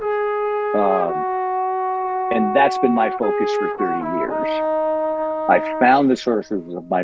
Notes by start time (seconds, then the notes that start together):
0.00 G#4
1.07 F#4
3.21 G#4
3.78 F#4
4.01 E4
4.30 D#4